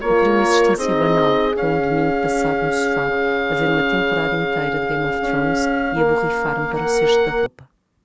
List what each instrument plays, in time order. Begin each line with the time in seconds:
0.00 bassoon A#3, horn F4 A#4, oboe C#5
0.76 bassoon C4, horn D#4 G#4, oboe D#5
1.53 horn C#4, bassoon C#4, oboe F5
3.06 bassoon C#3
5.21 bassoon C#4
5.95 bassoon A#3, horn A#4
6.75 oboe F#5